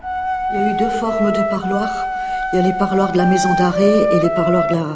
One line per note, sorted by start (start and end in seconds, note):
0.00 1.03 F#5
1.03 1.56 E5
1.59 3.16 F#5
3.16 3.70 G5
3.71 4.23 D5
4.23 4.74 E5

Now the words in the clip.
Il y a eu deux formes de parloirs. Il y a les parloirs de la maison d'arrêt et les parloirs de